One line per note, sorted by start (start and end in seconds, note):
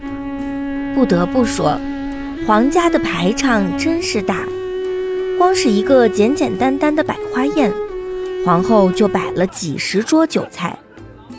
0.00 2.37 C#4
2.37 3.16 E4
3.18 3.96 C#4
3.96 7.12 F#4
7.12 7.88 G#4
7.88 9.46 F#4